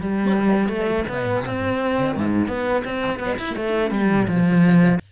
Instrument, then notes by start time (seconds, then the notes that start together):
cello
0.00 G3
0.68 A3
1.08 B3
1.45 C4
2.16 G#2
2.47 B3
2.84 C4
3.19 B3
3.38 E4
3.56 A3
3.91 G3
4.27 F3